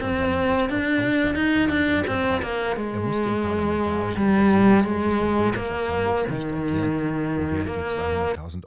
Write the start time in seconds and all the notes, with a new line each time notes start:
0.00 C4
0.69 D4
1.35 D#4
1.69 D4
2.06 C4
2.42 A#3
2.76 G#3
4.16 G3
4.84 G#3
5.55 A#3
6.29 D#3
7.66 A#3